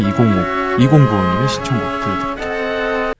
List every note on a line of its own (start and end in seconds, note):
0.00 0.79 C#4
0.00 0.40 E4
0.00 0.80 C#5
0.00 0.77 E5
0.41 0.80 F#4
0.77 1.58 G#3
0.77 2.38 G#4
0.77 1.57 C5
0.77 1.56 D#5
1.57 2.37 C#4
1.57 2.36 C#5
1.57 2.36 E5
2.36 3.13 C4
2.36 3.13 A4
2.36 3.13 D#5
2.36 3.13 F#5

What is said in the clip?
205 2095님의 신청곡 들려드릴게요.